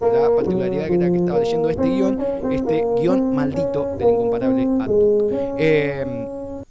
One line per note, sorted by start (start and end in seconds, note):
0.01 0.45 A#3
0.45 0.88 F#3
0.88 1.32 F3
1.32 1.76 A#3
1.77 2.18 C4
2.18 2.40 C#4
2.43 2.65 C4
2.65 3.07 A#3
3.07 3.51 C4
3.53 3.97 C#4
4.00 4.40 A#3
4.40 4.84 C4
4.86 5.30 G#3
5.30 6.63 C#4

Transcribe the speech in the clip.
la particularidad era que estaba leyendo este guion, este guion maldito del incomparable Atuk. Eh,